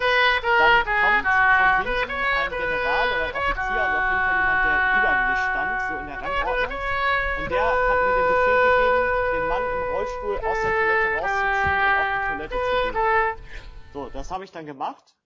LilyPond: \new Staff \with { instrumentName = "oboe" } { \time 4/4 \tempo 4 = 144 b'4 ais'4 gis'4 fis'4~ | fis'8 b'8 cis''4 b'2 | cis''8 fis'2.~ fis'8~ | fis'2. cis''8 b'8 |
cis''2 b'2~ | b'1~ | b'4 a'2 g'4~ | g'2 b'4 a'4 | }